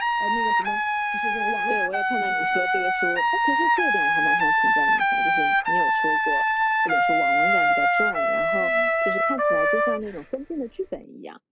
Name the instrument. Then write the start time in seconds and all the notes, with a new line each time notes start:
trumpet
0.00 A#5
0.64 G#5
1.92 F#5
3.16 A#5
3.78 G#5
4.40 A5
4.99 G5
5.64 A5
6.88 F5
8.14 E5
9.38 D5